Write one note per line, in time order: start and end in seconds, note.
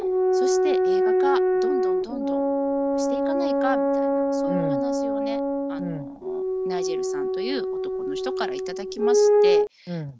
0.00 2.07 F#4
2.09 6.21 C#4
6.21 8.97 F#4
8.97 9.66 G#4